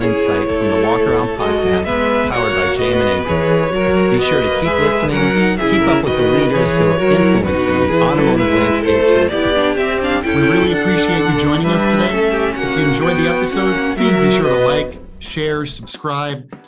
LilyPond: <<
  \new Staff \with { instrumentName = "violin" } { \time 4/4 \tempo 4 = 129 cis''2. dis''4 | e''4 fis''4 dis''4 cis''4~ | cis''4 dis''4 e''4 fis''4 | e''4 dis''4 cis''2 |
b'2 e''4 c''4 | d''4 e''8 f''8 g''4 fis''4~ | fis''4 e''2 fis''4 | g''4 fis''4 e''4 dis''4 | }
  \new Staff \with { instrumentName = "violin" } { \time 4/4 gis'4 a'2. | b'4 cis''4 b'2 | ais'4 b'2 ais'4 | gis'8 ais'8 b'2 ais'4 |
fis'4 gis'8 a'8 b'4 a'4 | g'2 a'2~ | a'4 b'4 a'8 g'8 fis'4~ | fis'2 ais'4 b'4 | }
  \new Staff \with { instrumentName = "viola" } { \time 4/4 e'2. fis'4 | b4 fis'2 gis'4 | fis'2 gis'4 cis'8 dis'8 | e'4 fis'4 gis'4 fis'8 e'8 |
dis'4 e'2~ e'8 f'8 | e'8 d'8 c'8 d'8 e'4 d'4~ | d'2 cis'2 | b4 cis'4 fis'2 | }
  \new Staff \with { instrumentName = "cello" } { \time 4/4 cis'8 b8 a2 gis8 fis8 | gis4 ais4 b4 e4 | fis4 b8 ais8 gis4 fis4 | cis4 dis4 e4 fis4 |
b,4 e8 fis8 gis4 a4 | b4 c'4 cis'4 d'4 | d4 g4 a4 ais4 | b4 ais4 fis4 b4 | }
>>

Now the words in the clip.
insight from the Walk Around podcast powered by JM&A Group. Be sure to keep listening, keep up with the leaders who are influencing the automotive landscape today. We really appreciate you joining us today. If you enjoyed the episode, please be sure to like, share, subscribe,